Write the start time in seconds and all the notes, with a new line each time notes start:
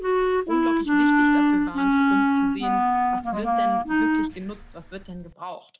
0.00 F#4
0.46 E4
0.84 D4
1.74 C#4
2.58 B3
3.23 A#3
3.32 G#3
3.43 A#3
3.85 D#4